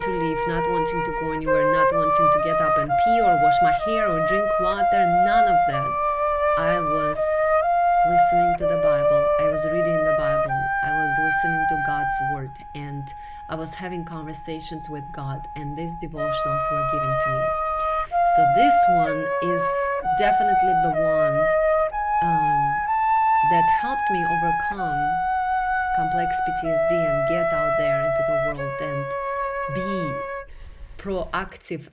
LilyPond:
\new Staff \with { instrumentName = "flute" } { \time 4/4 \tempo 4 = 63 ais'4. c''8 d''8 dis''8 f''4 | dis''4 f''4 d''4. dis''8 | f''4 d''4 dis''4 g''4~ | g''4 gis''2.~ |
gis''4 dis''2 f''4 | cis''4 fis''4 dis''4 gis''4 | a''4 gis''4 fis''2 | e''2 cis''2 | }